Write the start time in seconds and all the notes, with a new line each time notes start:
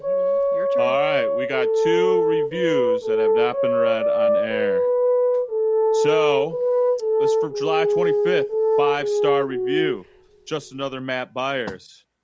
0.00 C#5
1.50 A4
2.51 B4
3.02 A4
3.50 C#5
3.98 D5
4.49 B4
5.48 A4
6.49 B4
6.99 A4
7.49 G#4
8.48 A4
8.97 G#4
9.48 F#4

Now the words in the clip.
You, your turn. All right, we got two reviews that have not been read on air. So, this is from July 25th, five star review. Just another Matt Byers.